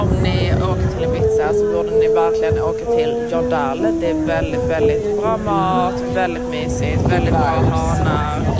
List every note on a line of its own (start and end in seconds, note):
0.01 0.96 F#3
0.96 1.18 B3
1.18 1.42 A3
1.43 1.90 G#3
1.90 2.85 A3
2.85 3.32 A#3
3.32 3.78 B3
3.78 4.02 E4
4.03 4.26 D#4
4.26 4.50 C#4
4.51 4.75 B3
4.78 4.99 A3
4.99 5.23 G#3
5.24 5.47 F#3
5.47 5.70 E3
5.70 8.08 B3